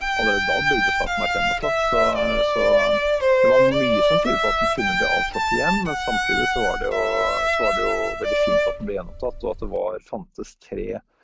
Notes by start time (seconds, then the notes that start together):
0.00 G5
1.06 F5
1.62 E5
2.15 D5
3.20 C5
3.71 D5
4.25 E5
4.77 G5
5.33 A5
5.85 F#5
6.91 E5
8.23 D5